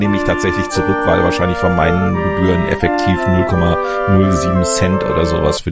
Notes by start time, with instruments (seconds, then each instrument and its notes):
0.00 bassoon D4, clarinet F4 A5, flute D5
0.70 bassoon A#3, clarinet D4 G5
1.40 clarinet A#4 F5
1.76 bassoon A3, clarinet A4
2.10 bassoon G3, clarinet G4 A#5
2.42 flute E5
2.79 bassoon D4, clarinet F4 A5, flute F5
3.14 bassoon C4, flute E5
3.48 bassoon B3, clarinet G4 G5, flute D5
3.83 clarinet F5
4.19 bassoon C4, clarinet E5
4.54 clarinet A4, flute C5
4.88 bassoon F#3, clarinet D5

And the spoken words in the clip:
nehme ich tatsächlich zurück, weil wahrscheinlich von meinen Gebühren effektiv 0,07 Cent oder sowas für